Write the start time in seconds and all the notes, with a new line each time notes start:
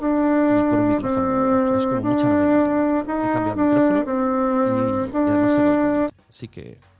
0.00 D4
1.02 C4
2.02 D4
3.06 D#4
3.55 D4
4.05 C4
5.12 D4